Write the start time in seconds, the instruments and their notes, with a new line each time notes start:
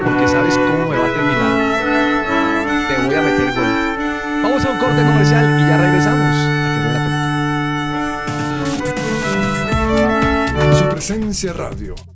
0.00 double bass B2, clarinet D4, trumpet F#4, violin B4
0.89 double bass G#3, clarinet E4, trumpet B4, violin E5
1.14 clarinet D4
1.34 double bass A3, clarinet C#4
1.58 trumpet A4
1.79 double bass B3, clarinet D4
2.24 double bass C#4, clarinet E4
2.64 double bass D4, clarinet D4, violin F#5
2.91 clarinet C#4
3.07 double bass B3, clarinet D4, trumpet G4, violin G5
3.53 double bass C#4, clarinet E4, trumpet A4
3.95 clarinet D4, double bass D4, violin F#5
4.86 double bass D3
7.92 double bass D4
8.57 double bass C#4
8.79 double bass B3, trumpet B4
9.02 double bass A3
9.21 double bass G3, violin E5
9.67 double bass A3, trumpet A4
9.88 clarinet C#4, violin D5
10.00 clarinet B3
10.08 clarinet C#4, violin E5
10.53 double bass D3, clarinet F#4, violin D5